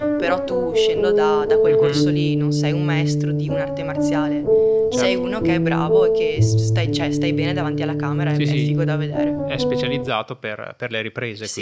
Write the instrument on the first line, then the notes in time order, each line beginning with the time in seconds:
tuba
0.00 D4
0.25 C#4
0.49 B3
0.71 A3
0.96 G#3
1.47 A3
1.92 D3
3.48 C#4
3.95 D4
4.45 A3
4.91 B3
5.40 E3
5.87 A3
6.36 A2
6.84 D3
9.14 D4
9.37 C#4
9.58 B3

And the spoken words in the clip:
però tu uscendo da, da quel Mhm. corso lì non sei un maestro di un'arte marziale. Sei Certo. uno che è bravo e che stai, cioè, stai bene davanti alla camera, è, Sì, è sì. figo da vedere. È specializzato per, per le riprese, Sì.